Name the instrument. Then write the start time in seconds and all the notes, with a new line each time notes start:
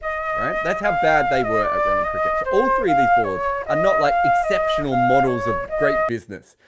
flute
0.01 D#5
0.82 F5
1.43 D#5
1.63 D5
2.03 D#5
2.45 C5
2.86 F5
3.23 C#5
3.66 D#5
4.03 F5
4.43 D#5
4.91 F5
5.26 C#5
5.69 D#5